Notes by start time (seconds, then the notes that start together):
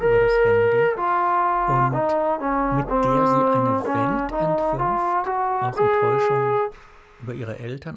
0.00 A#4
0.96 F4
1.93 D#4
2.39 C#4
2.89 C4
3.85 C#4
4.31 D#4
4.78 F4
5.25 F#4
5.76 G#4